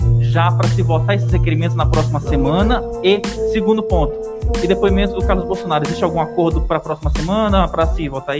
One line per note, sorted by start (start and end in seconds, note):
0.00 2.22 A#2
2.24 3.34 A#3
3.34 4.45 A3
4.47 6.67 A#3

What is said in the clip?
já para se votar esses requerimentos na próxima semana? E segundo ponto, e depoimento do Carlos Bolsonaro, existe algum acordo para a próxima semana para se votar